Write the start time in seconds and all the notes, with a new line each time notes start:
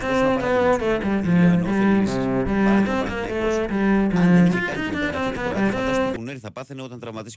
0.01 C4
0.40 B3
0.80 A3
1.03 G3
1.24 F3
1.66 G3
2.06 C3
2.46 G3
2.86 C4
3.07 A#3
3.28 A3
3.69 G3
4.12 F3
4.52 F4
4.75 D#4
4.93 D4
5.13 C4
5.35 B3
5.55 G3
5.72 C4